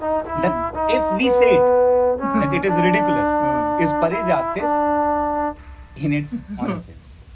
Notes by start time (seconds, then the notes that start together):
0.00 D#4
0.25 E4
0.74 D#4
1.21 B3
2.18 C#4
2.67 D4
4.10 E4
4.58 D4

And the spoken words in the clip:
that if we say it that it is ridiculous Uh. is parrhesiastes in its honest sense